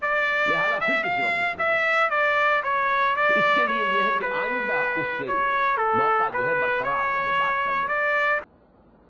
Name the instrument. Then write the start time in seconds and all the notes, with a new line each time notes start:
trumpet
0.01 D5
0.80 E5
1.03 F5
1.58 E5
2.10 D5
2.63 C#5
3.16 D5
3.67 C#5
4.21 B4
5.27 C#5
5.77 A4
6.33 B4
6.83 C#5
7.88 D5